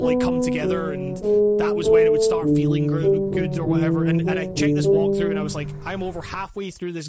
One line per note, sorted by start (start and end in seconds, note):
0.00 0.61 B3
0.61 1.21 F#3
1.21 1.82 G#3
1.83 2.41 A3
2.41 3.02 D3
3.02 3.32 G3
3.32 3.62 F#3
3.64 4.24 E3
4.24 4.54 F#3
4.57 4.82 D3
4.82 5.43 G3